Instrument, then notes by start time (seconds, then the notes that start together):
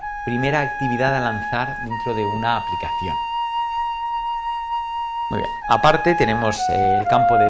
flute
0.00 G#5
1.89 A#5
5.61 G#5
6.55 F#5
7.04 F5